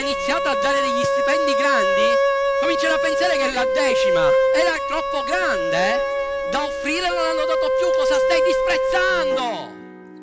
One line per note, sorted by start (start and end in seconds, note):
0.00 3.53 C#5
3.55 4.73 C5
4.74 7.09 C#5
7.09 9.40 C5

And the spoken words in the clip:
iniziato a dare degli stipendi grandi, cominciano a pensare che la decima era troppo grande da offrire non hanno dato più, cosa stai disprezzando?